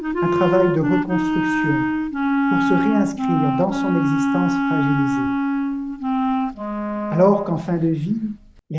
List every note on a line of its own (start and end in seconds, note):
0.00 0.13 D#4
0.13 0.78 F4
0.78 1.05 D4
1.06 2.10 D#4
2.10 3.14 C#4
3.14 3.66 C4
3.67 5.99 C#4
5.99 6.51 C4
6.53 7.57 G#3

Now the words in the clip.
un travail de reconstruction pour se réinscrire dans son existence fragilisée. Alors qu'en fin de vie, les